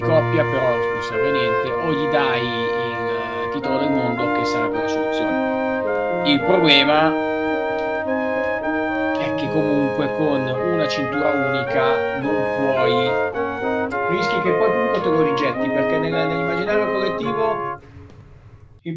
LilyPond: <<
  \new Staff \with { instrumentName = "trumpet" } { \time 4/4 \tempo 4 = 108 d''2 c''4 d''4~ | d''2~ d''8 f''4.~ | f''8 g''2 f''4.~ | f''8 g''2 gis''4 g''8~ |
g''8 gis''2~ gis''8 dis''4 | f''4 g''4 gis''4 f''4 | fis''4 f''4 dis''4 cis''4 | dis''4 f''4 dis''4 cis''4 | }
  \new Staff \with { instrumentName = "horn" } { \time 4/4 ais'2 c''4 ais'4~ | ais'2. a'8 ais'8~ | ais'4. c''2 ais'8~ | ais'2~ ais'8 c''4 ais'8 |
cis''4 c''2. | cis''2 c''2 | ais'4 gis'8 ais'8 c''4 ais'4 | gis'1 | }
  \new Staff \with { instrumentName = "trombone" } { \time 4/4 f'1~ | f'2~ f'8 dis'4 f'8~ | f'8 dis'2. d'8~ | d'8 dis'2.~ dis'8~ |
dis'2. gis'4~ | gis'4 ais'4 dis'4 f'8 dis'8 | cis'8 dis'8 f'2. | dis'4 cis'4 c'4 f'4 | }
  \new Staff \with { instrumentName = "tuba" } { \time 4/4 ais,4 ais4 a4 ais4~ | ais2~ ais8 c'4 d'8~ | d'8 dis'4 c'4 gis8 f8 ais8~ | ais8 dis'4 cis'4 c'8 cis'8 dis'8~ |
dis'8 dis8 gis2. | cis'4 ais4 gis4 a4 | ais8 c'8 cis'4 a4 ais4 | c'4 cis'4 gis4 cis4 | }
>>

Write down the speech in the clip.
coppia però non serve a niente o gli dai il eh, titolo del mondo che sarebbe la soluzione. Il problema è che comunque con una cintura unica non puoi rischi che poi pubblico te lo rigetti perché nel- nell'immaginario collettivo il